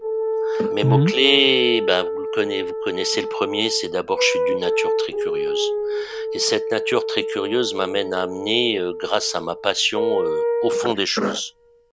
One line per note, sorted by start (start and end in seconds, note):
0.00 4.11 A4
4.14 4.61 B4
4.61 5.09 A4
5.12 6.08 G#4
6.08 9.93 A4
9.93 10.90 A#4